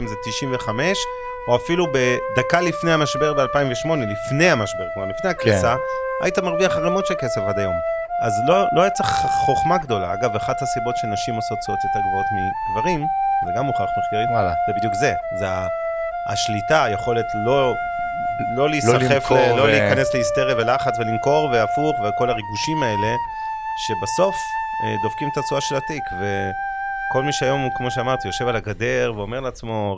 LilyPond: \new Staff \with { instrumentName = "flute" } { \time 4/4 \tempo 4 = 67 b'2 c''4 d''4 | e''2 c''4 d''4 | e''4 f''4 g''4 f''4~ | f''4 g''4 a''8 g''8 f''4~ |
f''4 e''4 f''2~ | f''2 d''4 f''4~ | f''4 ais''4 a''2~ | a''4 g''2. | }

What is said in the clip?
אם זה 95, או אפילו בדקה לפני המשבר ב-2008, לפני המשבר, כלומר לפני הקריסה, היית מרוויח ערימות של כסף עד היום. אז לא, לא היה צריך חוכמה גדולה. אגב, אחת הסיבות שנשים עושות תשואות יותר גבוהות מגברים, זה גם מוכח מחקרית, וואלה. זה בדיוק זה. זה השליטה, היכולת לא, לא להיסחף, למכור ל- לא ו- להיכנס להיסטריה ולחץ ולמכור והפוך וכל הריגושים האלה, שבסוף דופקים את התשואה של התיק. כל מי שהיום, כמו שאמרתי, יושב על הגדר ואומר לעצמו,